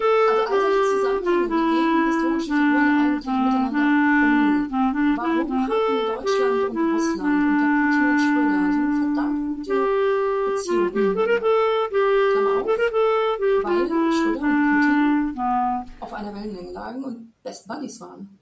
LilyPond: \new Staff \with { instrumentName = "clarinet" } { \time 4/4 \tempo 4 = 121 a'4 g'4. f'8 e'4~ | e'4 d'4. c'4 d'8~ | d'4. c'8 d'8 e'8 c'8 a'8~ | a'8 g'4 e'4 d'4.~ |
d'2.~ d'8 g'8~ | g'4. f'8 g'8 a'16 ais'16 a'4 | g'4. a'16 ais'16 a'4 g'8 f'8 | e'4 d'2 b4 | }